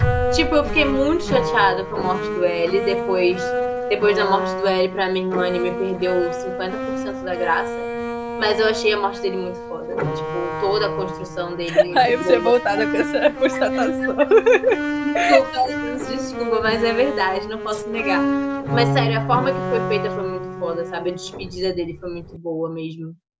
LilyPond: \new Staff \with { instrumentName = "double bass" } { \time 4/4 \tempo 4 = 90 b4 gis4 dis4 gis4 | ais4 b4 fis2 | ais4 b4 c'4 ais4~ | ais2. dis4~ |
dis2 dis'4 d'4 | c'2 d'4 dis'8 d'8 | c'8 ais8 gis2 cis'4 | cis4 fis2. | }